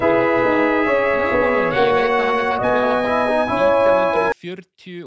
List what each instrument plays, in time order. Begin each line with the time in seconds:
0.00 tuba E4, trombone G#4, horn B4, trumpet E5
0.43 tuba D#4
0.86 tuba C#4, horn C#5
1.31 tuba B3
1.71 tuba A#3, trombone F#4, trumpet F#5
2.58 tuba B3, horn D#5, trumpet G#5
3.05 trombone E4
3.28 trombone D#4
3.47 tuba C#4, trombone E4, horn C#5
4.13 horn A#4